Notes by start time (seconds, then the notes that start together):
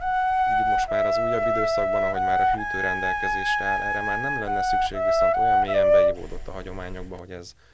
0.00 F#5
0.87 E5
2.13 F#5
2.56 G#5
4.45 F#5
4.93 E5
5.33 F#5
5.67 E5
5.74 D5